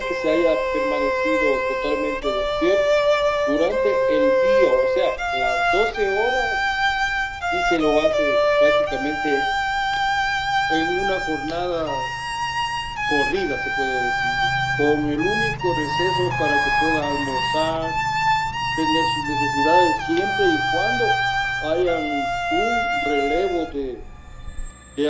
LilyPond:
\new Staff \with { instrumentName = "violin" } { \time 4/4 \tempo 4 = 81 c''2. d''4~ | d''4 c''2 f''4 | g''2 f''8 dis''8 d''4 | g''1 |
ais''4. gis''8 g''2~ | g''8 gis''8 ais''4 gis''4 ais''4 | a''4 ais''4 a''4 g''4~ | g''4. f''2~ f''8 | }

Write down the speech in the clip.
que se haya permanecido totalmente despierto. Durante el día, o sea, las 12 horas, sí se lo hace prácticamente en una jornada corrida, se puede decir, con el único receso para que pueda almorzar, tener sus necesidades siempre y cuando hayan un relevo de, de